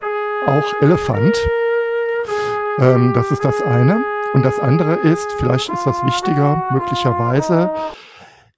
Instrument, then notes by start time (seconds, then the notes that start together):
trombone
0.02 G#4
1.13 A#4
2.26 G#4
2.85 G4
3.40 G#4
5.68 F4
6.22 F#4
6.79 F4
7.36 D#4